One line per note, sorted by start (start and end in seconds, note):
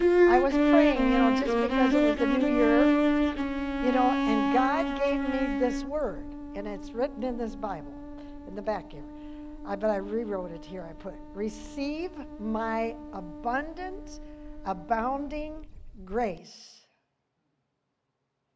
0.00 0.47 F4
0.51 0.95 D4
0.95 1.43 C4
1.46 1.69 A#3
1.69 1.91 C4
1.91 2.15 D4
2.17 2.39 C#4
2.39 3.35 D4
3.36 5.88 C#4
5.88 15.36 D4